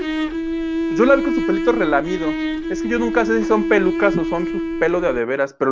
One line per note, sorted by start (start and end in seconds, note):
0.00 0.29 D#4
0.30 2.03 E4
2.04 2.62 D#4
2.62 5.19 E4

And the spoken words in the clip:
Yo la vi con su pelito relamido. Es que yo nunca sé si son pelucas o son sus pelo de adeveras, pero